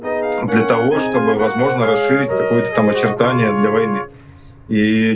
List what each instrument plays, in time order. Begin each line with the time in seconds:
0.00 tuba B3, trombone D#4, horn G#4, trumpet D#5
0.22 trumpet F5
0.46 tuba A#3, trombone C#4, horn A#4, trumpet F#5
0.90 tuba C4, trombone D#4, horn G#4, trumpet G#5
1.14 trombone F4
1.37 tuba A#3, trombone F#4, horn A#4, trumpet F#5
1.59 horn C5
1.80 tuba G#3, trombone G#4, horn C#5, trumpet F5
2.27 tuba F#3, trombone A#4, trumpet D#5
2.72 tuba G#3, trombone G#4, horn C5
2.94 trombone F#4
3.17 tuba C#3, trombone F4, horn G#4, trumpet C#5